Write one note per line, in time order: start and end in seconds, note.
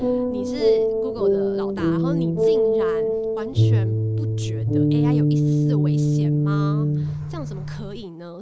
0.00 0.58 B3
0.58 1.17 A3
1.18 1.77 G3
1.78 2.35 E3
2.35 3.52 A3
3.55 4.67 A2
4.67 7.02 D3